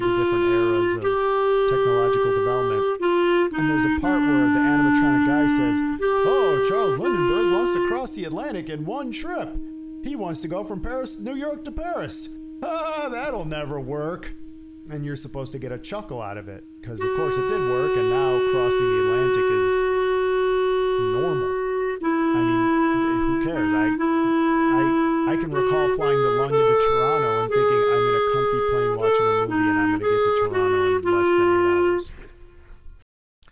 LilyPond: \new Staff \with { instrumentName = "clarinet" } { \time 4/4 \tempo 4 = 60 f'4 g'2 f'8 dis'8 | d'2 g'4 f'4 | dis'1~ | dis'1~ |
dis'4 fis'2.~ | fis'2 e'4. dis'8 | e'4. fis'8 gis'8 a'4 gis'8~ | gis'4 a'8 dis'8 gis'8 fis'8 f'4 | }